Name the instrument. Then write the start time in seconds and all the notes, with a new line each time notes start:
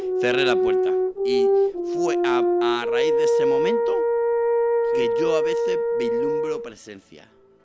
horn
0.00 F#4
1.15 G4
1.74 F4
2.81 A#4